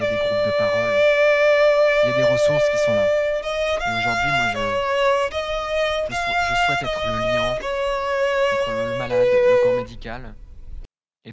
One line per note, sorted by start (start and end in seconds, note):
0.00 3.42 D5
3.42 3.79 D#5
3.79 4.54 F5
4.54 5.30 C#5
5.31 6.07 D#5
6.11 6.83 F5
6.83 7.59 D#5
7.61 9.09 C#5
9.09 9.85 B4